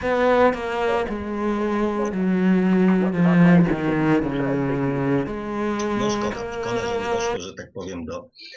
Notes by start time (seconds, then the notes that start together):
0.02 B3
0.53 A#3
1.09 G#3
2.11 F#3
3.12 F3
3.71 D#3
4.22 C#3
5.26 G#3
6.33 A#3